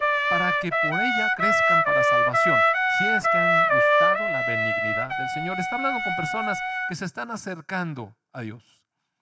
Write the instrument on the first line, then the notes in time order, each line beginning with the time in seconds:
trumpet
0.00 D5
0.71 E5
0.91 F#5
1.38 E5
1.85 D5
2.32 E5
2.73 F#5
3.23 E5
3.69 D5
4.14 E5
5.09 F#5